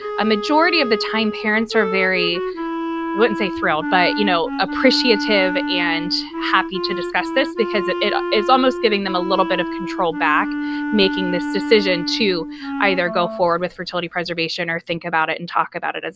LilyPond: \new Staff \with { instrumentName = "clarinet" } { \time 4/4 \tempo 4 = 143 gis'1 | a'4 gis'8 fis'8 e'2~ | e'4 d'4. cis'8 d'4~ | d'2. e'4 |
f'4 e'4 f'2~ | f'4. e'2~ e'8 | d'1~ | d'2 cis'4 a4 | }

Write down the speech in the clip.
a majority of the time, parents are very I wouldn't say thrilled, but you know, appreciative and happy to discuss this because it, it is almost giving them a little bit of control back, making this decision to either go forward with fertility preservation or think about it and talk about it as